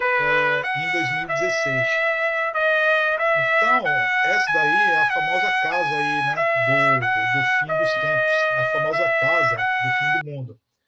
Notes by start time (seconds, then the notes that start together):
0.00 B4
0.63 F#5
1.28 E5
2.54 D#5
3.18 E5
3.84 F#5
4.47 G#5
5.10 F#5
5.72 G#5
6.36 E5
7.01 F#5
7.68 D#5
8.92 E5
9.57 F#5